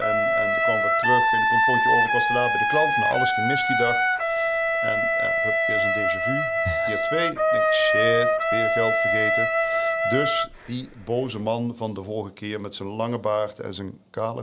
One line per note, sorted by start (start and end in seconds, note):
0.00 1.03 E5
1.03 2.07 A5
2.07 3.12 G#5
3.13 4.18 F#5
4.19 7.34 E5
7.36 8.39 D#5
8.39 10.49 E5